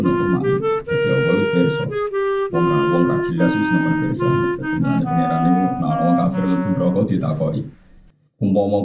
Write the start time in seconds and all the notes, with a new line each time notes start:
0.00 F4
0.40 G4
0.60 A4
0.86 A#4
1.88 G#4
2.10 G4
2.50 F4
3.35 D#4
4.16 F4
4.58 D#4
4.79 C#4
5.02 B3
5.85 A#3
6.27 F#3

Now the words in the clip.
nopo malu. Jadi Allah iku pirsa. Wong ra wong ra jelas wis nemen pirsane. Dadi mulane pangeran niku nek ana wong kafir mlebu neraka ditakoki. Umpama